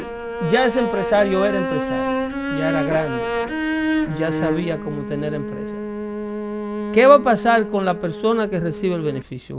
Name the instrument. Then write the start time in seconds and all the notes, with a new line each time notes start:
cello
0.00 A#3
1.17 C4
2.31 C#4
2.94 A#3
3.48 D#4
4.06 D#3
4.60 G#3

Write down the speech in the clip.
Ya ese empresario era empresario, ya era grande, ya sabía cómo tener empresa. ¿Qué va a pasar con la persona que recibe el beneficio?